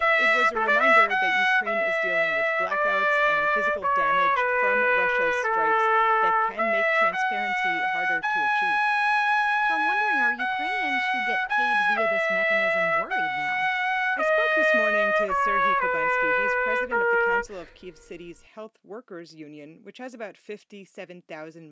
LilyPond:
\new Staff \with { instrumentName = "trumpet" } { \time 4/4 \tempo 4 = 110 e''4 a'16 d''16 e''8 fis''4 e''4~ | e''4 d''2 cis''4 | b'2 a'2 | e''4 fis''2 gis''4~ |
gis''2. fis''4~ | fis''4 gis''4 e''2 | fis''2 dis''2 | cis''4 b'2 ais'4 | }